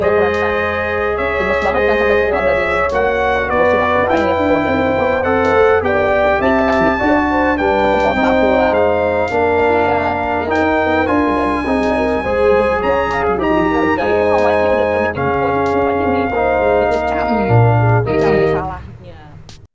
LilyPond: <<
  \new Staff \with { instrumentName = "trumpet" } { \time 4/4 \tempo 4 = 103 dis''2 e''4 dis''4 | e''4 fis''4 d''4 g''4~ | g''4 fis''4 g''4 a''4~ | a''4 g''2 f''4~ |
f''2 g''4 gis''4~ | gis''2 ais''8. gis'16 ais''4 | gis''2 f''2~ | f''2. dis''4 | }
  \new Staff \with { instrumentName = "horn" } { \time 4/4 c''2 cis''4 c''4 | cis''2 b'2 | c''2 d''4 e''4 | d''8 c''8 b'4 c''2 |
ais'1 | gis'8 ais'8 c''4 cis''8 f''8 dis''8 ais'8 | c''2 gis'2 | c''4 ais'4. gis'8 g'4 | }
  \new Staff \with { instrumentName = "trombone" } { \time 4/4 gis'1~ | gis'4 fis'2 e'4~ | e'4 a'4 g'2 | fis'4 d'4 dis'2 |
d'2 dis'4 f'4 | dis'4 gis'2 g'4 | dis'2 cis'2 | dis'2 d'4 ais4 | }
  \new Staff \with { instrumentName = "tuba" } { \time 4/4 gis2 cis'4 gis4 | cis'4 ais4 b4 e'8 d'8 | c'8 b8 c'8 a8 b4 c'4 | d'4 g4 c'4 gis4 |
ais2 dis'4 d'4 | c'4 gis4 cis'4 dis'4 | gis2 cis4 cis'8 c'8 | ais8 gis8 ais4 ais,4 dis4 | }
>>